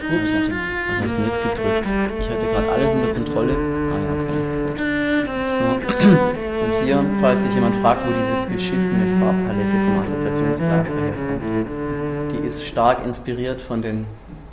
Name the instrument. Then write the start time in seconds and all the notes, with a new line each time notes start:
cello
0.00 D#4
0.50 F4
1.05 A#3
1.57 A3
1.84 G3
2.09 A3
3.17 D3
4.77 D4
5.26 C4
5.83 B3
6.35 A3
6.89 G3
7.95 C4
8.47 F#3
9.50 G3
10.06 D3
10.59 E3
10.87 D3
11.14 C#3
11.39 A2
11.65 D3